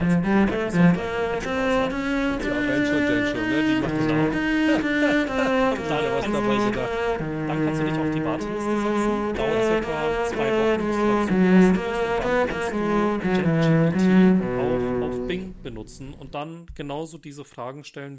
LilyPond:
\new Staff \with { instrumentName = "cello" } { \time 4/4 \tempo 4 = 125 f8 g8 a8 f8 ais4 c'4 | cis'4 d'2 dis'4 | dis4 dis'4 d'4 c'4 | ais4 gis4 ais4 dis4~ |
dis4. gis2 a8~ | a8 ais4 a4 gis4 fis8~ | fis8 ais4 b8 ais8 gis4 fis8 | e4 fis4 b,2 | }